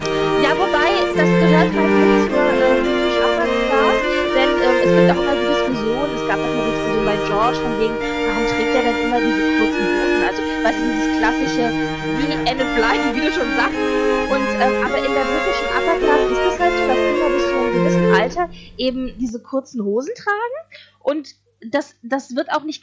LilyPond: <<
  \new Staff \with { instrumentName = "violin" } { \time 4/4 \tempo 4 = 105 dis''4 d''4 c''4 ais'4 | c''4 d''4 dis''4 d''4 | c''4 d''4 dis''2~ | dis''2 f''2 |
g''4 gis''4 g''2~ | g''2 f''4 g''4 | gis''2 f''2 | dis''4 f''8 dis''8 cis''4 c''4 | }
  \new Staff \with { instrumentName = "violin" } { \time 4/4 ais'2 a'4 g'4 | f'2 c''4. ais'8~ | ais'8 a'8 ais'2.~ | ais'1~ |
ais'1~ | ais'1 | gis'4 c''4 cis''2 | a'8 ais'8 c''4. ais'4 a'8 | }
  \new Staff \with { instrumentName = "viola" } { \time 4/4 g'4 f'4. dis'8 d'4 | c'4. ais4 a8 f'4~ | f'2 g'2~ | g'2 d'2 |
dis'4 f'4 dis'2~ | dis'2 d'4 dis'4~ | dis'4 gis'2~ gis'8 fis'8~ | fis'4 f'2. | }
  \new Staff \with { instrumentName = "cello" } { \time 4/4 dis4 ais4 f4 g4 | a4 ais4 c'4 d'8 dis'8 | f'8 f8 ais4 dis2~ | dis2 ais2 |
dis'4 d'4 dis'2 | dis2 ais4 dis'8 cis'8 | c'4 gis4 cis'8 c'8 ais4 | c'8 ais8 a4 ais4 f4 | }
>>